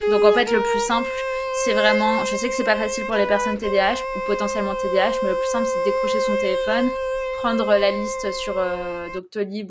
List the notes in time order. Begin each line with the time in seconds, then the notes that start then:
0.00 G#4
0.45 A#4
0.90 C5
3.11 B4
3.62 C5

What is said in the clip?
Donc en fait, le plus simple, c'est vraiment, je sais que c'est pas facile pour les personnes TDAH ou potentiellement TDAH, mais le plus simple, c'est de décrocher son téléphone, prendre la liste sur euh, Doctolib